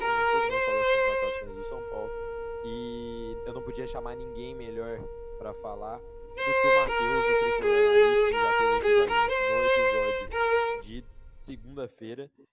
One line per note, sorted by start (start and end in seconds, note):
0.00 0.49 A#4
0.49 1.46 C5
1.46 6.37 A#4
6.37 6.86 C5
6.87 7.61 A#4
7.61 8.32 G#4
8.32 8.81 A#4
8.82 9.07 G#4
9.08 9.28 A#4
9.28 10.27 C5
10.31 10.80 A#4